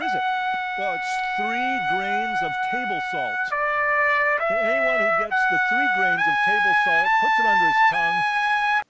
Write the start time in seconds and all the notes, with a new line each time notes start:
0.00 F#5
3.50 D5
4.39 E5
5.30 F#5
6.17 G#5
7.05 A5
7.93 G#5